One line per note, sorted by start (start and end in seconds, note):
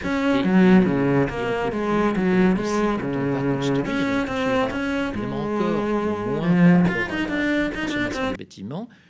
0.03 0.44 C#4
0.44 0.85 F#3
0.85 1.28 C#3
1.29 1.72 A#3
1.72 2.15 G#3
2.15 2.56 F#3
2.56 2.99 G#3
3.01 3.85 C#3
3.85 4.27 C#4
4.27 4.69 C4
4.70 5.13 C#4
5.14 6.42 G#3
6.42 6.85 F3
6.88 7.09 F4
7.09 7.28 D#4
7.28 7.71 D4
7.74 7.90 D#4
7.90 8.11 D4
8.13 8.35 C4